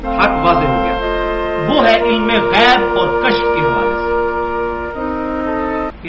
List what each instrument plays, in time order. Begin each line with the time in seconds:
0.00 bassoon A3, clarinet C4, oboe C5, flute F5
0.99 clarinet F4, flute D#5
1.97 bassoon A#3, oboe A#4, flute D5
4.93 bassoon C4, clarinet D#4, flute D#5
5.44 oboe A4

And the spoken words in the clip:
حق واضح ہو گیا۔ وہ ہے علم غیب اور کشف کے حوالے سے۔ کہ